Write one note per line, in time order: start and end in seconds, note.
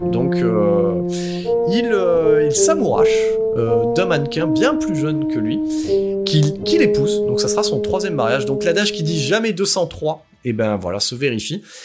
0.00 1.43 F3
1.43 2.17 A#3
2.22 2.55 A3
2.55 2.92 G3
2.94 3.66 A3
3.66 4.37 A#3
4.37 5.83 D#4
5.86 6.60 G3
6.61 9.31 G#3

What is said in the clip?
Donc, euh, il, euh, il s'amourache euh, d'un mannequin bien plus jeune que lui, qu'il qu'il épouse, donc ça sera son troisième mariage. Donc l'adage qui dit jamais 203, et ben voilà, se vérifie,